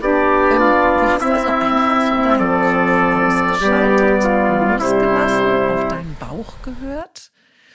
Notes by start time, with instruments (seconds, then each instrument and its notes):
0.00 bassoon B3, saxophone D4, trumpet G4, oboe D5
0.59 trumpet F4
1.18 saxophone C4, bassoon C4, trumpet E4, oboe E5
2.38 bassoon F3, trumpet A4, oboe D5
3.60 bassoon G3, saxophone B3, trumpet G4
4.24 trumpet F4
4.78 bassoon C3, saxophone G3, trumpet E4, oboe C5